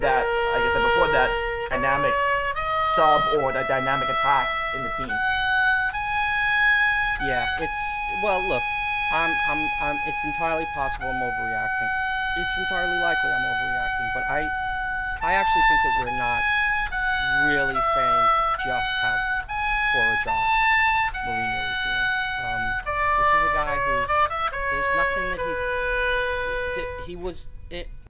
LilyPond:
\new Staff \with { instrumentName = "oboe" } { \time 4/4 \tempo 4 = 71 ais'2 cis''4 dis''4 | e''2 fis''4 gis''4~ | gis''8 fis''8 gis''2.~ | gis''4 fis''2.~ |
fis''2 a''4 gis''4 | fis''4 e''4 fis''4 gis''4 | a''4 fis''2 d''4 | cis''8 d''16 e''16 cis''4 b'2 | }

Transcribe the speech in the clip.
that, like I said before, that dynamic sub or that dynamic attack in the team. Yeah, it's well. Look, I'm, I'm, I'm. It's entirely possible I'm overreacting. It's entirely likely I'm overreacting, but I, I actually think that we're not really saying just how poor a job Mourinho is doing. Um, this is a guy who's there's nothing that he's that he was it,